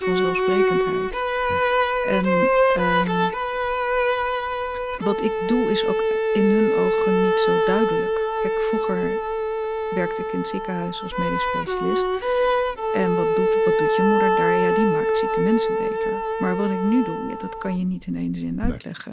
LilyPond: \new Staff \with { instrumentName = "violin" } { \time 4/4 \tempo 4 = 108 fis'2 b'2 | c''4 b'8 a'8 b'2~ | b'4 a'2.~ | a'1~ |
a'1 | b'4 fis'4 b'4 a'4~ | a'1~ | a'1 | }